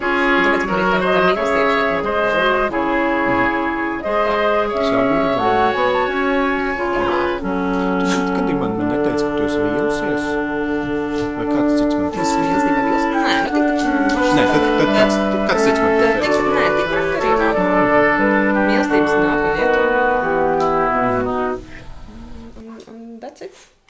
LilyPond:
<<
  \new Staff \with { instrumentName = "flute" } { \time 4/4 \tempo 4 = 89 cis''4. dis''8 e''4 dis''4 | cis''2 dis''4 e''4 | fis''8 gis''16 a''16 gis''2 fis''4~ | fis''1~ |
fis''2 a''4. g''8 | fis''2 e''2 | d''4 cis''4 d''4 b'4 | a'4 b'4 g'4 fis'4 | }
  \new Staff \with { instrumentName = "oboe" } { \time 4/4 gis'4 ais'8 c''8 cis''4 c''4 | gis'2 c''4 cis''4~ | cis''2~ cis''8 b'8 a'4~ | a'1~ |
a'1~ | a'4 b'2 a'4~ | a'8 b'4 a'16 g'16 a'4. g'8 | fis'2~ fis'8 e'4 dis'8 | }
  \new Staff \with { instrumentName = "clarinet" } { \time 4/4 f'4 fis'4 gis'4. fis'8 | e'2 gis'2 | fis'2 f'4 cis'4~ | cis'4 d'2.~ |
d'2 e'8 d'8 e'4 | d'2. cis'4 | fis'4 g'8 fis'16 e'16 d'2~ | d'4 b2. | }
  \new Staff \with { instrumentName = "bassoon" } { \time 4/4 cis'4 fis4 cis4 gis4 | cis2 gis4 cis'4 | a8 b8 cis'4 cis4 fis4~ | fis4 d2.~ |
d4 d'4 cis'2 | d'8 cis'8 b8 a8 g4 a4 | d4 e8 a8 fis8 d8 g4 | d4 dis4 e4 b,4 | }
>>